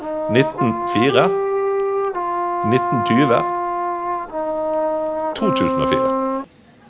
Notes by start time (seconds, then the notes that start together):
0.00 D#4
0.57 F4
1.09 G4
2.13 F4
4.29 D#4
5.37 C4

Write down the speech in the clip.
1904, 1920 2004.